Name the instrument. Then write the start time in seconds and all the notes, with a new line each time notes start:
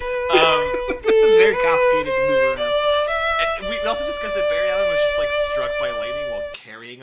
violin
0.00 B4
1.03 A4
1.52 B4
2.05 C5
2.57 D5
3.07 E5
3.61 D5